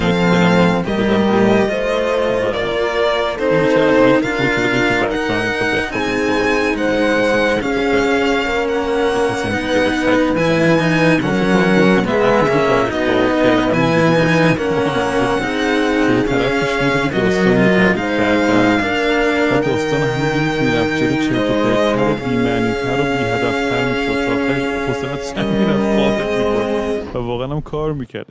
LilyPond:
<<
  \new Staff \with { instrumentName = "violin" } { \time 4/4 \tempo 4 = 71 f''4 dis''2 d''4 | c''4 f''4 fis''4 gis''4 | fis''4 f''4~ f''16 fis''4.~ fis''16~ | fis''16 gis''4 fis''4 e''4 dis''8.~ |
dis''16 gis''4 fis''2 f''8.~ | f''16 dis''4 f''2 g''8.~ | g''4~ g''16 dis''8. f''2~ | f''2 dis''2 | }
  \new Staff \with { instrumentName = "horn" } { \time 4/4 a'4 ais'4 c''4 ais'4 | a'4 ais'2 gis'4 | c''4 gis'4 ais'4~ ais'16 b'8.~ | b'4~ b'16 ais'4 gis'4 fis'8 b'16~ |
b'4~ b'16 ais'4 gis'4.~ gis'16~ | gis'16 ais'4 c''4 ais'4.~ ais'16~ | ais'4~ ais'16 c''4 gis'4.~ gis'16~ | gis'2 ais'4 gis'4 | }
  \new Staff \with { instrumentName = "cello" } { \time 4/4 c'4 g'4 f'2 | dis'4 f'4 dis'2~ | dis'4 cis'2~ cis'16 dis'8.~ | dis'16 e'8 dis'8 cis'4 b8 cis'8 dis'8.~ |
dis'16 e'8 dis'8 cis'4 dis'4 cis'8.~ | cis'16 fis'8 f'8 dis'4 d'4 dis'8.~ | dis'2~ dis'16 cis'4.~ cis'16~ | cis'2. c'4 | }
  \new Staff \with { instrumentName = "cello" } { \time 4/4 f4 g4 a4 ais4 | c'4 d'4 dis'4 c'4 | gis4 cis'4 ais4~ ais16 b8.~ | b16 e4 fis4 gis8 ais8 b8.~ |
b16 e4 ais4 c'4 cis'8.~ | cis'16 fis4 gis4 ais4 dis8.~ | dis4~ dis16 gis4 cis'4.~ cis'16~ | cis'2 g4 gis4 | }
>>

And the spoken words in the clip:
اونه که دلم نمی‌خواد بدم بیرون و این بیشتر از اونه که خوبه که بذاری تو background می‌خوای بخوابی باز یه سری چرت و پرت. یه کسی همینجوری داره فک می‌زنم یه بار فکر کنم گفتم یه اپی بود برای خواب که همین جوری بود خیلی بامزه بود که یه طرفی شروع کردی داستانی رو تعریف کردن. بعد داستان همین جوری که می‌رفت جلو چرت و پرتر و بیمعنیتر و بی هدفتر می‌شد. تا آخر خسرت سر می‌رفت خوابت می‌برد و واقعا هم کار می‌کرد.